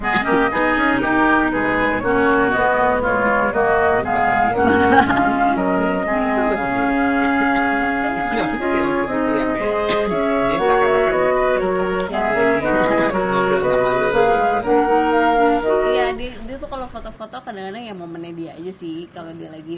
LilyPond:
<<
  \new Staff \with { instrumentName = "flute" } { \time 4/4 \tempo 4 = 119 dis''2 ais'4 b'4 | cis''4 dis''4 cis''4 dis''4 | f''4 fis''4 f''4 dis''4~ | dis''4 f''2.~ |
f''4 dis''8 cis''8 dis''2 | e''4 fis''8 e''8 dis''4 cis''4 | e''4 dis''4 cis''4 dis''4 | f''4 fis''4 f''4 dis''4 | }
  \new Staff \with { instrumentName = "oboe" } { \time 4/4 gis'8 g'8 gis'4 g'4 gis'4 | fis'2 f'4 fis'4 | gis'4 fis'4 f'4 ais'4 | gis'1~ |
gis'2. c''4 | cis''2~ cis''8 b'8 ais'4 | gis'4 fis'8 gis'8 ais'4 b'4~ | b'4 ais'2. | }
  \new Staff \with { instrumentName = "clarinet" } { \time 4/4 b8 cis'8 dis'2. | cis'4 b4 gis4 ais4 | b4 cis'2. | c'4 cis'2.~ |
cis'8 dis'8 f'4 dis'4 gis'4~ | gis'4 fis'2. | b8 cis'8 dis'8 e'8 fis'2 | gis'4 d'8 dis'4 d'8 fis'4 | }
  \new Staff \with { instrumentName = "bassoon" } { \time 4/4 gis8 ais8 b8 cis'8 dis'4 gis4 | ais4 b2 ais4 | gis4 ais4 gis4 fis4 | gis4 cis2.~ |
cis4 cis'4 c'4 gis4 | cis'4 ais4 b4 fis4 | gis8 ais8 b4 fis4 b4 | ais8 gis8 ais2 dis4 | }
>>